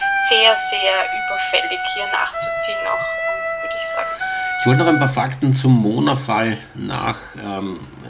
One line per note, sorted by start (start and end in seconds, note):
0.00 0.44 G5
0.44 2.31 F#5
2.33 4.19 E5
4.19 5.13 F#5